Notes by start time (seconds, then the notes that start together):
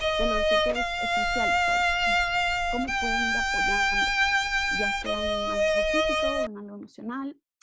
0.00 D#5
0.74 F5
2.87 G5
5.05 D#5